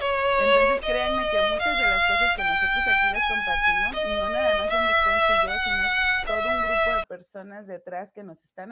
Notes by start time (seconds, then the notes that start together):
0.00 C#5
0.82 D#5
1.59 F5
2.37 G5
3.14 G#5
3.93 D#5
4.69 E5
5.47 F#5
6.26 E5